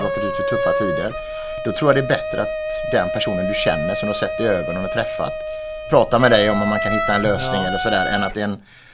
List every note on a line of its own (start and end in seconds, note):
0.00 1.07 C#5
1.10 6.19 D#5
6.19 7.24 E5
7.24 8.31 F#5